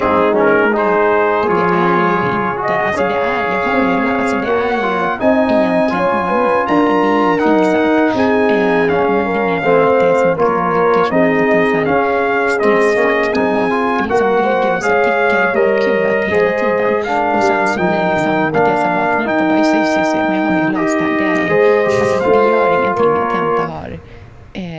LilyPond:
<<
  \new Staff \with { instrumentName = "trumpet" } { \time 4/4 \tempo 4 = 81 gis'8 ais'8 c''4 cis''4. dis''8 | f''2 fis''4 gis''4~ | gis''4 ais''4 fis''4 gis''4 | f''2 cis''4 dis''4 |
f''4 dis''4 gis''4 fis''4 | f''4 dis''2 f''4 | g''4 f''4 g''2 | dis''2 f''4 cis''4 | }
  \new Staff \with { instrumentName = "horn" } { \time 4/4 dis'4 gis'2. | cis''2. dis''4 | cis''8 b'8 ais'2 gis'4~ | gis'8 ais'8 c''4 ais'4 gis'4~ |
gis'2. ais'8 c''8 | cis''2 c''4 ais'4~ | ais'1~ | ais'4 c''2 ais'4 | }
  \new Staff \with { instrumentName = "trombone" } { \time 4/4 c'8 cis'8 dis'4 f'4. fis'8 | gis'2 fis'8 f'8 dis'4 | f'2 dis'2 | cis'4 c'4 f'4 dis'4 |
cis'4 c'8 cis'8 dis'8 f'8 fis'4 | gis'4 ais'4 gis'4 d'4 | dis'4 d'4 dis'2 | g'4 gis'8 g'8 f'2 | }
  \new Staff \with { instrumentName = "tuba" } { \time 4/4 gis2 f4 cis4 | cis'4 c'4 ais4 c'4 | cis'4 d'4 dis'4 c'4 | cis'4 a4 ais4 c'4 |
cis'4 gis8 ais8 c'4 ais4 | gis4 g4 gis4. g8 | f8 dis8 ais4 dis'2~ | dis'4 gis4 a4 ais4 | }
>>